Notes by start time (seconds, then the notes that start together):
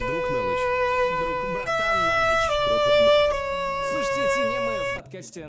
0.00 B4
1.66 E5
2.48 D5
3.31 C#5